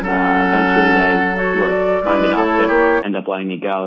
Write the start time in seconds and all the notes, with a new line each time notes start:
0.00 F#3 C#4 A4 F#5
1.35 F#4 C#5
1.69 D5
2.03 G#3 E4 B4
2.34 A3 A4 C#5
2.67 A#3 G4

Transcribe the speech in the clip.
Uh, eventually, they were kind enough to end up letting me go.